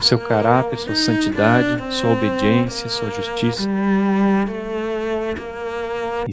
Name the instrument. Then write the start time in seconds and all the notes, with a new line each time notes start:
cello
0.01 A#3
0.86 D#4
1.35 D4
1.79 C4
2.67 A#3
3.57 G3
4.47 A3
5.37 A#3